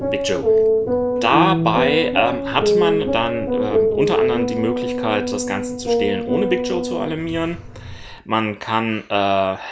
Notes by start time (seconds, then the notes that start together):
0.00 C#4
0.42 A3
0.86 B3
1.30 E3
1.74 B3
2.13 C#4
2.59 G#3
3.05 C#4
3.47 B3
3.72 A3
3.91 G#3
4.12 A3
4.34 B3
5.86 A#3
6.27 B3